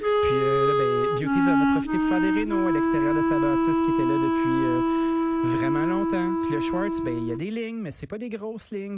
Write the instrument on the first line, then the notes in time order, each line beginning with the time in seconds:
clarinet
0.00 G#4
1.22 C#4
1.83 D#4
2.46 E4